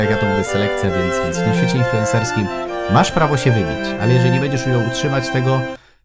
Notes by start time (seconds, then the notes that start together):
0.00 A3 A4 C5 F5
0.44 B3 G4 D5
0.87 C4 C5 E5
1.31 F3 A4 F5
1.55 A#4 G5
1.75 F4 C5 F5 A5
1.98 E4
2.21 D4 F4
2.44 C4 E5
2.66 A#3 D5 G5
3.10 C4 E4 C5
3.34 A#3 D4
3.54 A3 E4
3.77 G3
3.99 F3 F4 A5
4.43 C4 E4 G5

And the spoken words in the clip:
jak ja to mówię, selekcja, więc, więc w tym świecie influencerskim masz prawo się wybić, ale jeżeli nie będziesz umiał utrzymać tego,